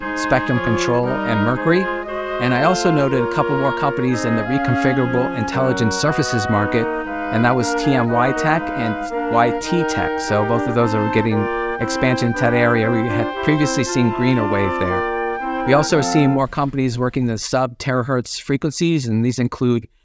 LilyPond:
<<
  \new Staff \with { instrumentName = "flute" } { \time 4/4 \tempo 4 = 117 c''4 cis''4 dis''4 c''4 | dis''4 f''4 cis''2 | dis''8. f''4 gis''4 ais'4 dis''16~ | dis''4.~ dis''16 f''2 dis''16~ |
dis''8. f''2 g''4~ g''16~ | g''4 a''4 g''2~ | g''2. a''4~ | a''4 g''2 f''4 | }
  \new Staff \with { instrumentName = "oboe" } { \time 4/4 gis'2 ais'4 gis'4 | c''2 ais'2 | gis'2~ gis'8. fis'4~ fis'16~ | fis'4.~ fis'16 b'4 ais'8 gis'8 fis'16~ |
fis'8. b'4 ais'2~ ais'16~ | ais'4 c''4 d''4 c''4 | g'4 c''2. | d''2 c''8 ais'8 a'4 | }
  \new Staff \with { instrumentName = "clarinet" } { \time 4/4 dis'4 f'4 dis'4. f'8 | fis'4 f'2. | dis'8. cis'2. b16~ | b8. dis'2 d'4 dis'16~ |
dis'4.~ dis'16 d'4 dis'4~ dis'16 | g'4 dis'4 f'4 e'4 | d'4 e'8 f'8 g'8 e'8 f'4~ | f'2 e'4 c'4 | }
  \new Staff \with { instrumentName = "bassoon" } { \time 4/4 gis4 f4 g4 gis4~ | gis4 a4 ais2 | c'8. cis'4 f4 fis4 b,16~ | b,8. b8 ais8 gis4 ais4 b16~ |
b16 ais8 gis4 ais4 dis4~ dis16 | dis'8 d'8 c'4 ais4 c'4 | b4 c'8 d'8 e'8 c'8 f'8 e'8 | d'8 c'8 ais4 c'4 f4 | }
>>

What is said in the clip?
Spectrum Control, and Mercury. And I also noted a couple more companies in the reconfigurable intelligent surfaces market, and that was TMY Tech and YT Tech. So both of those are getting expansion into that area. We had previously seen Greenerwave there. We also are seeing more companies working the sub terahertz frequencies, and these include